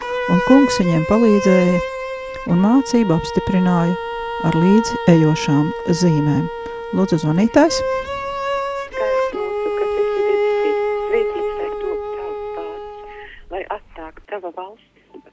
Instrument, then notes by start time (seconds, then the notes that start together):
violin
0.01 B4
0.82 C5
2.49 A#4
7.66 C5
8.05 C#5
8.92 C5
9.32 G#4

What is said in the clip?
un kungs viņiem palīdzēja un mācību apstiprināja ar līdzi ejošām zīmēm. Lūdzu, zvanītājs. Tēvs mūsu, kas esi debesīs, svētīts lai top tavs vārds, lai atnāk tava valstība,